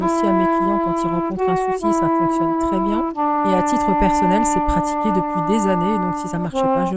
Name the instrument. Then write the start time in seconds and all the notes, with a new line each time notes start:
saxophone
0.00 E4
1.34 F#4
1.78 E4
3.12 D4
6.50 C4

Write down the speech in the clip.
aussi à mes clients quand ils rencontrent un souci, ça fonctionne très bien. Et à titre personnel, c'est pratiqué depuis des années, donc si ça marchait pas, je